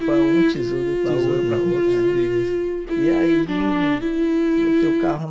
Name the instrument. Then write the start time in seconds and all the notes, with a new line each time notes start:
viola
0.00 E4
0.54 F4
2.89 E4
3.47 D4
4.01 E4